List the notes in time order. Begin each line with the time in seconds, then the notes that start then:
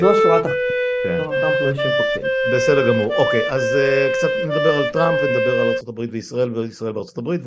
0.00 A4
0.44 B4
1.29 C5
1.76 D5
2.21 C5
3.09 D5
3.54 C5
4.48 D5
4.93 C5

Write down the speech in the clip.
זו השורה התחתונה. כן. טראמפ לא יושב בכלא. בסדר גמור, אוקיי, אז uh, קצת נדבר על טראמפ ונדבר על ארה"ב וישראל וישראל בארה"ב